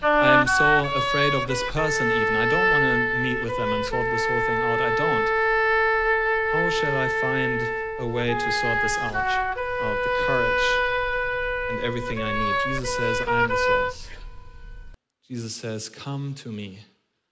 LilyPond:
\new Staff \with { instrumentName = "oboe" } { \time 4/4 \tempo 4 = 138 d'4 fis'4 cis''4. b'8 | a'1 | b'4 a'2.~ | a'1~ |
a'2. gis'4~ | gis'4 fis'4 b'2~ | b'1 | cis''4. b'4 ais'8 b'4 | }